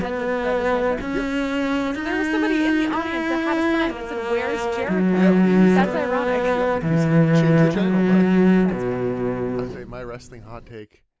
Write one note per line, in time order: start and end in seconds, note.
0.00 0.97 B3
1.00 1.94 C#4
1.94 2.91 D#4
2.93 3.90 E4
3.90 4.87 A#3
4.88 5.84 F#3
5.84 6.81 B3
6.81 7.73 E3
7.73 8.70 F#3
8.72 9.69 B2